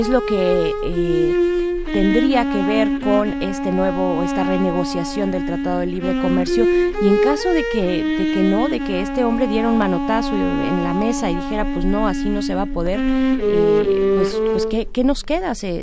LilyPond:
\new Staff \with { instrumentName = "viola" } { \time 4/4 \tempo 4 = 130 gis'2 f'2 | dis'4 cis'4. c'8 cis'4~ | cis'1~ | cis'4 c'4 f'4 gis'4 |
ais'4 dis'2 cis'4~ | cis'1~ | cis'1 | c'4 gis4 g4 a4 | }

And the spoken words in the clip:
es lo que... Tendría que ver con este nuevo esta renegociación del Tratado de Libre Comercio. Y en caso de que de que no de que este hombre diera un manotazo en la mesa y dijera pues no así no se va a poder eh, pues pues qué, qué nos queda ¿Se,